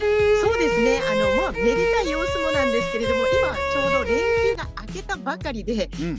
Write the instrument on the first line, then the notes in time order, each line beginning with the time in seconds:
violin
0.00 G#4
0.50 A#4
0.99 C5
1.54 A#4
2.04 C#5
3.01 C5
3.54 C#5
4.04 A#4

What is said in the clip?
そうですね。あのまあめでたい様子もなんですけれども、今ちょうど連休が明けたばかりで、うん。